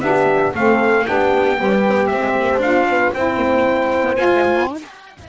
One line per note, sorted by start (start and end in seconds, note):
0.00 0.53 B3
0.00 0.53 D4
0.00 0.53 G4
0.00 0.52 E5
0.53 1.06 A3
0.53 1.05 C4
0.53 1.04 A4
0.53 1.06 F5
1.05 1.59 B3
1.05 1.57 D4
1.05 1.58 G4
1.05 2.07 G5
1.58 2.11 G3
1.58 2.61 G4
1.58 2.10 B4
2.07 2.57 C4
2.07 2.88 C5
2.07 2.58 E5
2.57 3.09 D4
2.57 3.14 F4
2.57 3.13 F5
2.89 3.14 B4
3.13 4.17 C4
3.13 4.16 E4
3.13 4.67 C5
3.13 4.16 G5
4.16 4.67 F4
4.16 4.67 G#5